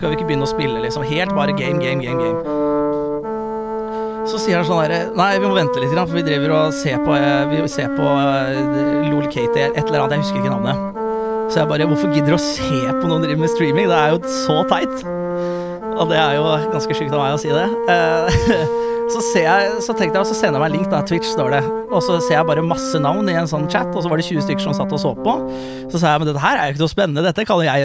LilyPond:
\new Staff \with { instrumentName = "bassoon" } { \time 4/4 \tempo 4 = 74 a4. g8 f8 e8 d4 | a2~ a8 b4 cis'8~ | cis'8 d'4 cis'4 d'4 ais8 | a8 g4 a4 d'4 c'8~ |
c'8 ais4 c'4 f4 a8~ | a4. ais2~ ais8~ | ais8 a4 g8 a4 b4 | c'4 f4 g4 c4 | }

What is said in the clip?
Skal vi ikke begynne å spille? liksom Helt bare game, game, game, game. Så sier han sånn herre Nei, vi må vente litt, for vi driver og ser på, eh, vi ser på uh, Lol Katie, et eller annet. Jeg husker ikke navnet. Så jeg bare Hvorfor gidder du å se på noen driver med streaming? Det er jo så teit. Og det er jo ganske sjukt av meg å si det. Så, jeg, så tenkte jeg, og så sender jeg meg en link, da, Twitch står det. Og så ser jeg bare masse navn i en sånn chat, og så var det 20 stykker som satt og så på. Så sa jeg men dette her er jo ikke noe spennende, dette kan jo jeg